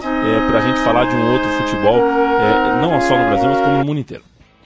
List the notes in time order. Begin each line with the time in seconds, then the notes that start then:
0.00 C4 D#4 D#5 G#5
0.95 G#3 C5
1.91 A#3 C#4 A#4 F#5
2.39 C4 D#4
2.88 C#4 F4 G#4 F5
3.35 F#4 A#4